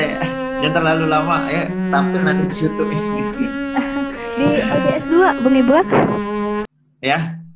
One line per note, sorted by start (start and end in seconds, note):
0.00 0.83 C4
0.83 1.66 C#4
1.66 2.49 F#3
2.52 3.33 G#3
3.33 4.14 C#4
4.14 4.56 A#3
4.61 4.98 C4
4.98 5.81 C#4
5.82 6.65 G#3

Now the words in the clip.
saya jangan terlalu lama ya, tampil nanti di YouTube ini. di OJS 2, Bung Ibrahim. Ya.